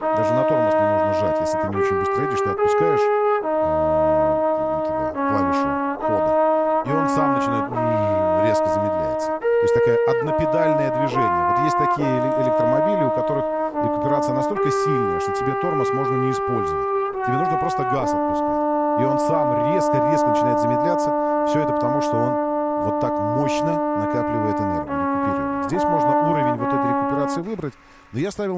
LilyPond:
\new Staff \with { instrumentName = "trombone" } { \time 4/4 \tempo 4 = 70 dis'2 g'4 gis'4 | dis'2 cis'4 dis'4 | cis'4 dis'2 ais'4 | dis'4 f'4 dis'2 |
d'4 g'2. | fis'4 d'2.~ | d'1~ | d'4 cis'4 d'4 cis'4 | }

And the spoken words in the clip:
даже на тормоз не нужно жать. Если ты не очень быстро едешь, ты отпускаешь э, этого клавишу хода, и он сам начинает резко замедляется. То есть такое однопедальное движение. Вот есть такие электромобили, у которых рекуперация настолько сильная, что тебе тормоз можно не использовать. Тебе нужно просто газ отпускать и он сам резко-резко начинает замедляться. Все это потому, что он вот так мощно накапливает энергию, рекуперирует. Здесь можно уровень вот этой рекуперации выбрать, но я ставил